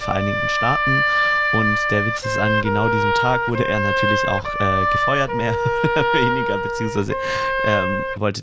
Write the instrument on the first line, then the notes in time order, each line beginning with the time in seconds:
oboe
0.00 D5
2.22 C5
2.64 A#4
3.53 C5
4.44 D5
5.27 A#4
7.08 C5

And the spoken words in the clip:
Vereinigten Staaten. Und der Witz ist, an genau diesem Tag wurde er natürlich auch äh, gefeuert, mehr oder weniger, beziehungsweise ähm, wollte